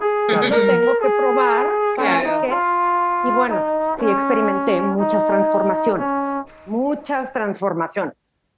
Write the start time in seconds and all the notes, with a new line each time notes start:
0.00 G#4
0.51 A#4
1.00 G#4
1.98 C#4
2.23 D#4
2.50 F4
3.49 D#4
3.98 C#4
4.97 D#4
5.96 C#4